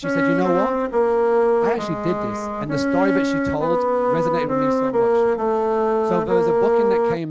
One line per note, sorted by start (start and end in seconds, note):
0.02 0.44 C#4
0.44 0.88 C4
0.92 1.77 A#3
1.77 2.66 G#3
2.68 3.57 C#4
3.60 4.48 B3
4.48 4.92 C4
4.92 5.36 A#3
5.36 6.26 A3
6.27 7.17 A#3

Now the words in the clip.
she said, You know what? I actually did this. And the story that she told resonated with me so much. So there was a booking that came